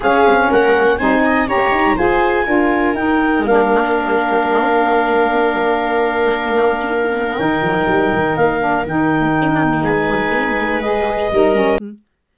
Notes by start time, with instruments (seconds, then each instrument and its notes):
0.00 saxophone C#4, tuba C#4, viola G#4, clarinet F5
0.26 tuba C4
0.49 tuba A#3, viola A#4, clarinet F#5
0.97 tuba C4, saxophone D#4, viola C5, clarinet G#5
1.25 viola D#5
1.47 tuba C#4, saxophone G4, viola C#5, clarinet A#5
1.71 tuba D#4
1.95 tuba F4, saxophone G#4, viola C5, clarinet G#5
2.45 tuba D4, saxophone F4, viola A#4
2.94 tuba D#4, saxophone D#4, clarinet G5
3.45 tuba A#3, saxophone D4, clarinet F5
7.37 tuba D#3, saxophone D#4, clarinet G5
7.61 tuba F3
7.87 tuba G3
8.13 tuba D#3
8.36 tuba A#3, clarinet F5
8.59 saxophone D4
8.85 tuba D#3, saxophone D#4, clarinet G5
9.82 tuba G#3, viola B4, clarinet G#5
10.81 saxophone G#4, clarinet D#5
11.31 tuba G3, saxophone D#4, viola A#4
11.54 saxophone C#4